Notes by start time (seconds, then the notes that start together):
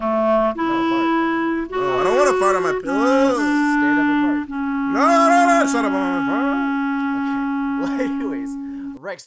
0.00 A3
0.55 E4
1.69 F#4
2.82 C#4
3.34 D4
4.47 C#4